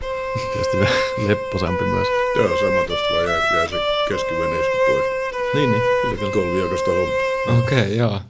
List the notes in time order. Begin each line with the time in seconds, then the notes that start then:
0.01 C5
1.66 B4
2.45 C5
2.90 D5
3.26 E5
3.71 D5
4.11 C5
5.32 B4
6.17 C5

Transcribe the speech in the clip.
Tietysti vähän lepposampi myös. Joo, sama tosta vaan jäi, jäi se keskiveneisky pois. Niin, niin, kyllä, kyllä. Kolmijakasta homma. Okei, okay, joo.